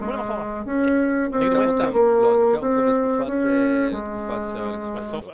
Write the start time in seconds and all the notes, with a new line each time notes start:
0.00 G#3
0.65 C#4
1.31 C4
1.92 A#3
2.61 C4
3.26 C#4
3.91 G#3